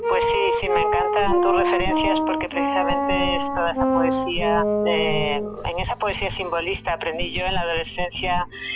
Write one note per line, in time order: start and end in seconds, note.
0.00 0.62 A#4
0.63 1.24 G#4
1.24 1.84 F4
1.84 2.46 D#4
2.49 3.71 C#4
3.71 4.32 C4
4.32 5.56 G#3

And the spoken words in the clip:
Pues sí, sí, me encantan tus referencias porque precisamente es toda esa poesía, eh, en esa poesía simbolista aprendí yo en la adolescencia